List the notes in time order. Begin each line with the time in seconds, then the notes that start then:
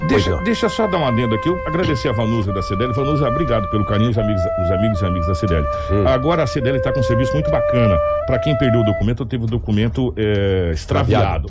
0.00 C5
2.47 D5
4.14 E5
4.93 D5
6.59 C5
7.41 D5
8.20 E5